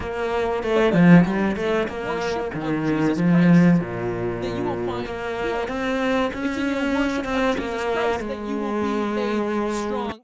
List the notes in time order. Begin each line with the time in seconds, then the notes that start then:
0.00 A#3
0.63 A3
0.93 F3
1.25 G3
1.56 A3
1.88 A#3
2.54 D#3
3.16 F3
3.80 A#2
5.05 A#3
5.68 C4
6.33 C#4
7.24 C4
7.58 A#3
8.20 G#3